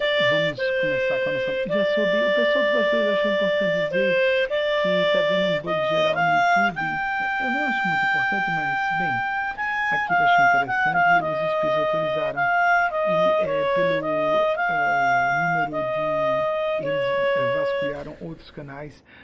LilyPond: \new Staff \with { instrumentName = "clarinet" } { \time 4/4 \tempo 4 = 107 d''4 c''2 d''4~ | d''2. c''4 | d''2 dis''4 f''4 | g''1~ |
g''4 gis''4 f''4 fis''8 f''8 | dis''2 f''4 dis''4 | cis''4 dis''4 f''2 | dis''2 cis''2 | }